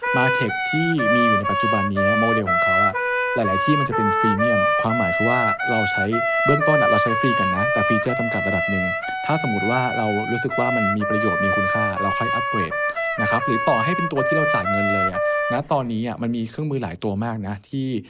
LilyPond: \new Staff \with { instrumentName = "trumpet" } { \time 4/4 \tempo 4 = 123 b'4 fis''4 d''4 cis''4 | d''4 e''4 b'4 cis''4 | a'4 d''4 e''4. fis''8~ | fis''8 e''4 d''4 cis''4 d''8~ |
d''8 e''2 fis''4.~ | fis''4. e''4 d''4.~ | d''8 cis''4. d''8 e''8 d''8 cis''8~ | cis''4 d''4 e''4 d''4 | }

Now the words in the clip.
มาเทคที่มีอยู่ในปัจจุบันนี้โมเดลของเขาอะหลาย ๆ ที่มันจะเป็นฟรีเมียม ความหมายคือว่าเราใช้เบื้องต้นเราใช้ฟรีกันนะ แต่ฟีเจอร์จำกัดระดับหนึ่งถ้าสมมติว่าเรารู้สึกว่ามันมีประโยชน์มีคุณค่า เราค่อยอัปเกรดนะครับ หรือต่อให้เป็นตัวที่เราจ่ายเงินเลยอะตอนนี้อะมันมีเครื่องมือหลายตัวมากนะ ที่